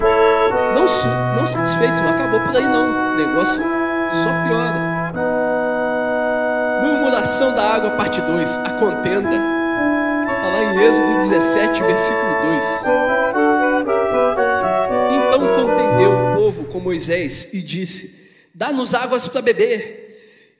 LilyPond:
<<
  \new Staff \with { instrumentName = "clarinet" } { \time 4/4 \tempo 4 = 117 cis''4 dis''2 gis''4~ | gis''4 fis''2 gis''4~ | gis''2 fis''2~ | fis''1~ |
fis''2 gis''2 | a''2 gis''4 a''4~ | a''4 g''4 fis''4 e''4 | fis''8 e''8 d''4 cis''8 b'4. | }
  \new Staff \with { instrumentName = "saxophone" } { \time 4/4 a'2 b'2~ | b'1~ | b'1~ | b'1~ |
b'1 | cis''4 b'2 cis''4~ | cis''4 b'4 a'8 b'8 ais'8 b'8 | cis''4. b'8 ais'4 fis'4 | }
  \new Staff \with { instrumentName = "trombone" } { \time 4/4 e'4 fis'2 e'4~ | e'4 fis'2 e'4~ | e'2 dis'2~ | dis'1~ |
dis'2 e'2~ | e'4 fis'4 e'2~ | e'4 d'8 e'8 fis'4 g'4 | fis'2 e'8 d'4. | }
  \new Staff \with { instrumentName = "tuba" } { \time 4/4 a4 b4 b,4 e4 | e'4 dis'2 e'4 | e2 b2~ | b1~ |
b2 e'4 d'4 | cis'4 dis'4 e'4 a4~ | a4 b8 cis'8 d'4 cis'8 b8 | ais8 fis8 b4 fis4 b,4 | }
>>